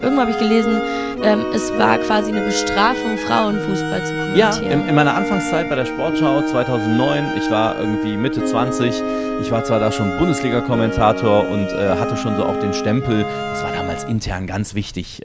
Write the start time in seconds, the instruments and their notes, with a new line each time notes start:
0.00 tuba G#3, clarinet B3 G#4, violin F5
0.59 tuba A#3, clarinet C#4
1.14 tuba B3, clarinet D#4 F#4, violin D#5
1.74 tuba A#3
2.30 tuba G#3, clarinet B4, violin F5
2.91 violin F#5
3.16 violin G#5
3.47 tuba D#3, clarinet A#4, violin F#5
4.61 tuba A#3, clarinet D4, violin F5
5.76 clarinet D#4, violin G5
6.08 tuba D#4
8.36 tuba C4, clarinet G#4, violin D#5
9.52 clarinet C#4, tuba C#4, violin F5
10.69 tuba F#3, clarinet A#4, violin D#5
11.82 tuba G#3, clarinet C4 G#4
12.99 tuba C#3, clarinet G#3, violin F5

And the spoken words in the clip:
irgendwo habe ich gelesen, ähm, es war quasi eine Bestrafung, Frauenfußball zu Ja, kommentieren. in, in meiner Anfangszeit bei der Sportschau 2009, ich war irgendwie Mitte 20, ich war zwar da schon Bundesliga-Kommentator und äh, hatte schon so auch den Stempel, das war damals intern ganz wichtig